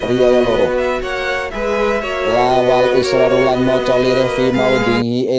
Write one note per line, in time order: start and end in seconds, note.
0.00 0.51 B2
0.00 1.50 F#4
0.00 1.00 B4
0.00 0.75 D#5
0.51 1.01 B3
0.76 1.02 E5
1.00 1.52 A#3
1.00 1.51 C#5
1.00 1.50 F#5
1.50 2.03 G#3
1.50 2.01 G#4
1.50 2.01 B4
1.50 2.49 E5
2.01 2.52 A#3
2.01 4.53 F#4
2.01 2.51 C#5
2.49 3.02 B3
2.49 3.03 B4
2.49 2.99 D#5
3.02 3.52 A#3
3.02 3.29 A#4
3.02 3.53 C#5
3.29 3.52 C#5
3.52 4.02 B3
3.52 5.02 B4
3.52 4.53 D#5
4.03 4.53 A#3
4.53 5.02 G#3
4.53 5.02 G#4
4.53 5.02 F5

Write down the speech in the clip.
riyaya loro. La wal israr lan maca lirih fi maudhihi